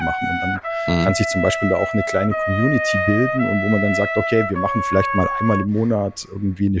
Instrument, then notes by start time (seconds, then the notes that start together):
trumpet
0.00 F#5
0.63 E5
2.30 D#5
3.39 E5
4.54 C#5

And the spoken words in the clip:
machen. Und dann mhm. kann sich zum Beispiel da auch eine kleine Community bilden und wo man dann sagt, okay, wir machen vielleicht mal einmal im Monat irgendwie eine